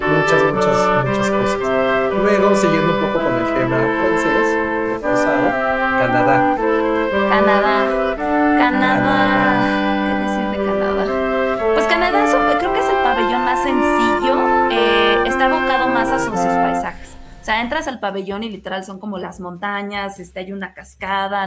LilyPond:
<<
  \new Staff \with { instrumentName = "flute" } { \time 4/4 \tempo 4 = 114 d''2. e''4 | d''2 e''4 c''4~ | c''4. d''8 e''16 f''16 e''8 c''8 g''8~ | g''8 c''4 d''4 e''4 fis''8~ |
fis''8 g''2.~ g''8 | d''4 e''2 f''4 | g''4 a''4 ais''4 a''4 | g''2. f''4 | }
  \new Staff \with { instrumentName = "oboe" } { \time 4/4 a'4 d'4 c''8 b'8 c''4 | b'2. a'4~ | a'4. g'2~ g'8~ | g'8 a'8 c''4 b'8 c''8 b'8 a'8~ |
a'8 b'2.~ b'8~ | b'4 c''4 cis''4 d''4 | c''2 d''4 a'4 | d''4 c''4. ais'8 a'4 | }
  \new Staff \with { instrumentName = "clarinet" } { \time 4/4 fis'8 g'8 a'4 g'2~ | g'2 e'2~ | e'4. d'4 c'4 d'8~ | d'8 e'4 g'2 d'8~ |
d'1 | g'2 a'2 | g'4 f'2.~ | f'2 e'4 c'4 | }
  \new Staff \with { instrumentName = "bassoon" } { \time 4/4 d8 e8 fis4 g4 c4 | g2 gis4 a4~ | a4. b4 c'4~ c'16 b16~ | b8 a4 g4 c'4 d'8~ |
d'8 g2.~ g8~ | g4 c'4 a4 d'4 | e'4 f'4 d'4 c'4 | ais4 c'4 c4 f4 | }
>>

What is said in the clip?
Muchas, muchas, muchas cosas. Luego, siguiendo un poco con el tema francés, un poco forzado, Canadá. Canadá. Canadá. Canadá. ¿Qué decir de Canadá? Pues Canadá creo que es el pabellón más sencillo, eh, está abocado más a sus paisajes. O sea, entras al pabellón y literal son como las montañas, este, hay una cascada,